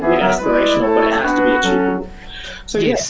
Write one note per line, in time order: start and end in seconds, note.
0.00 0.20 E3
0.00 0.40 B3
0.00 0.19 G#4
0.00 0.41 E5
0.19 0.40 F#3
0.19 0.36 A#4
0.36 0.80 G#3
0.36 1.21 E4
0.36 0.77 B4
0.44 0.80 D5
0.80 1.22 A3
0.80 1.21 A4
0.80 1.21 C#5
1.21 1.62 B3
1.21 1.59 D4
1.21 2.02 F#4
1.21 1.62 B4
1.59 2.03 F#3
1.59 2.00 C#4
1.59 2.03 A4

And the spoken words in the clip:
bit aspirational, but it has to be achievable. So Yes.